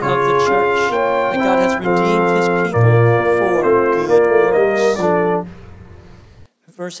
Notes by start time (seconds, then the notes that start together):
0.00 C#3 F4 G#4 C#5
0.46 C#4 F5
0.89 A#3 C#5 G5
1.33 C4 E4 C5
1.83 F3 C4 A4 F5
2.70 A#2 A#3 F4 D5
3.17 A#3
3.62 A3 C4 C5
4.06 A#3 D5
4.28 A3
4.52 G3 A#4 D#5
4.95 F3 D4 A4 D5